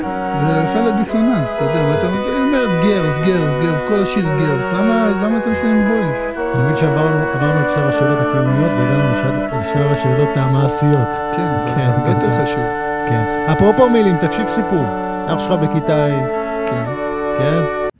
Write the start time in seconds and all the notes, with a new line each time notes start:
0.00 F#3 C#4 A#4 F#5
1.07 G#3 G#4 B4 E5
1.56 A#3
2.09 B3 F#4 D#5
3.18 B2
4.22 F#3 A#4 C#5
5.28 G#3 G#4 B4
5.82 E4
6.34 A#3 F#4 C#5
7.38 B3 D4 D5
7.91 A3
8.44 G3 B4 E5
9.49 A3 C#4 A4
10.53 D3 D4 F#5
14.23 E3
14.76 F#3
15.29 G3
15.81 A3 E5
16.33 C#4
16.85 D3 F#4 D5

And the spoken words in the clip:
זה עשה לה דיסוננס, אתה יודע, כן. היא אומרת girls, girls, girls, כל השיר girls, למה, אתם שמים boys? אני מבין שעברנו עברנו את שלב השאלות הקיומיות והגענו לשלב, השאלות המעשיות. כן, זה כן, הרבה יותר גדול. חשוב. כן. אפרופו מילים, תקשיב סיפור. אח שלך בכיתה A, כן. כן?